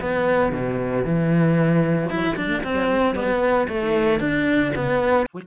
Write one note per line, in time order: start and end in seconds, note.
0.00 0.52 B3
0.52 1.04 B2
1.04 2.09 E3
2.09 2.36 E4
2.36 2.62 D4
2.63 3.15 C4
3.15 3.67 B3
3.68 4.19 A3
4.19 4.72 D4
4.75 5.26 B3